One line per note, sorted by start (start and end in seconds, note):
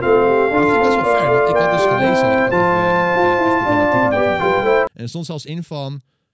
0.00 0.50 A3
0.00 0.51 C4
0.00 0.25 F4
0.00 1.51 F5
0.26 0.51 G4
0.50 0.75 D4
0.50 2.02 F4
0.50 1.01 A4
0.79 1.02 C4
1.01 1.26 A#3
1.01 2.00 D5
1.26 1.51 A3
1.51 1.76 A#3
1.51 2.50 G5
1.77 1.99 G3
1.99 2.49 C4
1.99 2.51 E4
1.99 3.62 C5
2.50 3.13 F3
2.50 4.14 F4
2.50 4.11 A5
3.15 3.38 F4
3.38 3.63 E4
3.64 3.91 D4
3.64 4.39 D5
3.91 4.13 C4
4.11 4.38 B3
4.11 4.39 G4
4.11 4.86 G5
4.39 4.62 G3
4.39 4.64 F4
4.39 4.63 B4
4.62 4.87 A3
4.62 4.87 E4
4.62 4.87 C5